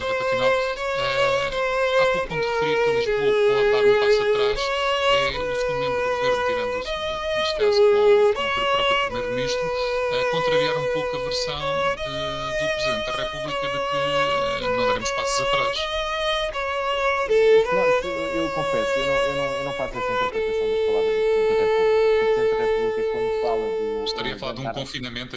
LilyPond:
\new Staff \with { instrumentName = "violin" } { \time 4/4 \tempo 4 = 79 c''4 cis''4 c''4 ais'4 | gis'2 cis''4 b'4~ | b'4 dis''4 gis'4 cis''4 | b'2.~ b'16 cis''8 dis''16~ |
dis''4.~ dis''16 cis''4. b'8 cis''16~ | cis''8. dis''4 cis''4 a'8 b'8 cis''16~ | cis''2~ cis''16 b'8 a'4~ a'16~ | a'1 | }